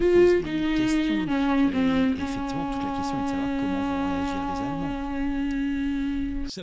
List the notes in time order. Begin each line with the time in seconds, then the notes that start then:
0.00 F4
0.45 D#4
1.27 C#4
1.73 C4
2.19 C#4